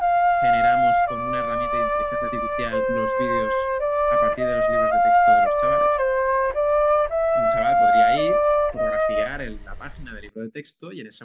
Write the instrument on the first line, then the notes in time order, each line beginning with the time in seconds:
flute
0.00 F5
1.07 D5
2.71 C5
3.80 D5
4.37 D#5
4.91 F5
5.45 D5
5.98 C5
6.54 D5
7.09 E5
7.63 F5
8.16 D5
8.75 D#5